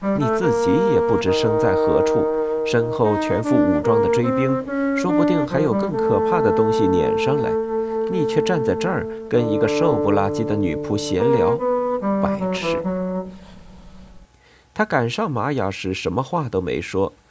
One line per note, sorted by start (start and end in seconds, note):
0.02 0.19 G3
0.19 0.40 A3
0.41 1.23 A#3
1.24 3.00 D#3
3.02 3.43 D#4
3.43 3.82 D4
3.82 4.21 A#3
4.21 4.63 C4
4.66 5.06 C#4
5.06 5.47 D4
5.49 5.70 F3
5.70 5.90 G3
5.90 9.32 A3
9.32 11.17 D3
11.17 11.57 A#3
11.57 11.99 B3
12.01 12.38 G3
12.38 12.59 F#3
12.60 12.81 E3
12.83 13.24 F#3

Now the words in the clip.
你自己也不知身在何处，身后全副武装的追兵，说不定还有更可怕的东西撵上来，你却站在这儿跟一个瘦不拉几的女仆闲聊，白痴！”他赶上玛雅时什么话都没说，